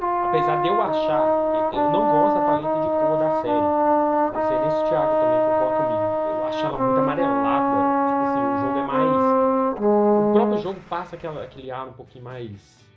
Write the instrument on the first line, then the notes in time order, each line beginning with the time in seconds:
trombone
0.00 F4
0.86 D#4
1.74 D4
2.60 D#4
3.45 D4
4.34 D#4
6.77 C4
7.15 C#4
8.89 C4
9.77 G#3